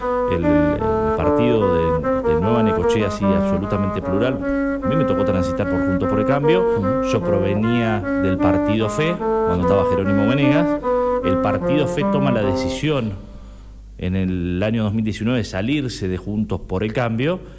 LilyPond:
\new Staff \with { instrumentName = "bassoon" } { \time 4/4 \tempo 4 = 150 b4 d'4 a4 d4 | b4 c'8 ais8 a4 ais8 gis8 | g4 gis4 cis4 cis'4 | c'2 cis'4 c'4 |
ais4 c'4 f4 f'4 | cis'4 d'4 gis4 a4 | b4 cis'4 d'4 b4 | c'4 f4 g4 c4 | }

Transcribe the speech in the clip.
el, partido de, de Nueva Necochea, así absolutamente plural, a mí me tocó transitar por Juntos por el Cambio, yo provenía del partido FE, cuando estaba Jerónimo Menegas, el partido FE toma la decisión en el año 2019 de salirse de Juntos por el Cambio